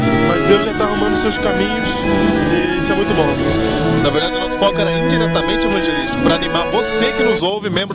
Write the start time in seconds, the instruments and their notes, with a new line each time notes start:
0.00 cello C#4, viola E4, violin A#4 E5
0.34 violin G#4
0.66 viola D#4, cello D#4, violin F#4 F#5
1.33 cello B3, violin B4
2.00 viola E4, cello E4, violin G#5
2.36 cello D#4
2.68 cello C#4, violin C#5
3.04 cello B3
3.38 cello A3, violin F#5
4.02 cello B3, viola D#4, violin B4
4.72 cello E3, viola E4, violin G#5
5.39 cello E4
5.74 cello D#4
6.04 cello C#4, violin C#5
6.40 cello B3
6.72 cello A3, viola A4, violin F#5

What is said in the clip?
mas Deus já está arrumando seus caminhos e isso é muito bom. Na verdade, o nosso foco era indiretamente evangelístico, para animar você que nos ouve, membro